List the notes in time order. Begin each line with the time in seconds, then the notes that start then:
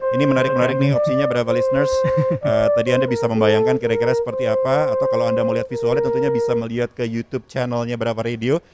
0.00 C5
0.92 D5
1.45 C5
2.41 D5
2.85 C5
3.07 A#4
3.33 A4
3.81 A#4
4.28 C5
5.70 A#4